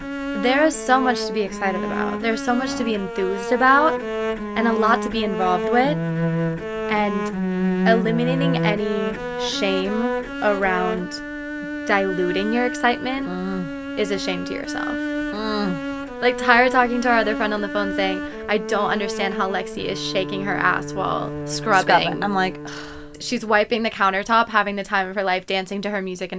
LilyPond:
\new Staff \with { instrumentName = "cello" } { \time 4/4 \tempo 4 = 82 cis'4 a4 gis4 cis'4 | ais4 b8 a8 gis4 a4 | e4 a8 gis8 fis4 e4 | a8 b8 cis'8 b8 cis'8 a8 d'4~ |
d'2 cis'2 | d'4 cis'4 b4 cis'4 | d'4 a2 d4~ | d1 | }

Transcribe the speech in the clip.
There is so much to be excited about. There's so much to be enthused about and a lot to be involved with. And eliminating any shame around diluting your excitement is a shame to yourself. Mm. Like Tyra talking to our other friend on the phone saying, I don't understand how Lexie is shaking her ass while scrubbing. Scrub. I'm like, She's wiping the countertop, having the time of her life, dancing to her music in